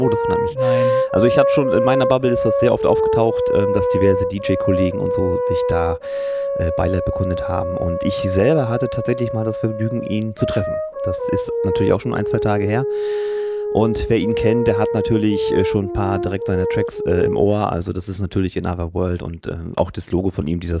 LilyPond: \new Staff \with { instrumentName = "horn" } { \time 4/4 \tempo 4 = 110 ais'4 c''4 cis''4 c''4 | cis''4 a'4 b'2 | cis''4 b'2 cis''4~ | cis''1~ |
cis''2. dis''4 | cis''8 b'8 ais'4 gis'2~ | gis'2 ais'2 | a'4 f'4 ais'4 gis'4 | }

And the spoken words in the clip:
Oh, das wundert mich. Nein. Also ich habe schon, in meiner Bubble ist das sehr oft aufgetaucht, ähm, dass diverse DJ-Kollegen und so sich da äh, Beileid bekundet haben. Und ich selber hatte tatsächlich mal das Vergnügen, ihn zu treffen. Das ist natürlich auch schon ein, zwei Tage her. Und wer ihn kennt, der hat natürlich äh, schon ein paar direkt seine Tracks äh, im Ohr. Also das ist natürlich in Other World und äh, auch das Logo von ihm, dieser